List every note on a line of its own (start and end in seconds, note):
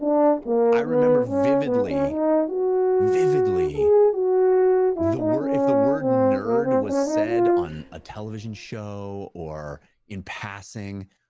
0.00 0.41 D4
0.45 0.84 A#3
0.84 1.25 B3
1.25 1.65 C#4
1.65 1.85 B3
1.88 2.08 C#4
2.08 2.48 D#4
2.48 3.72 F#4
3.74 4.13 G#4
4.13 4.96 F#4
4.96 5.16 E4
5.19 5.38 D#4
5.38 5.99 C#4
5.99 6.40 C4
6.43 6.63 A#3
6.63 6.84 C4
6.86 7.05 C#4
7.05 7.26 D#4
7.26 7.68 F4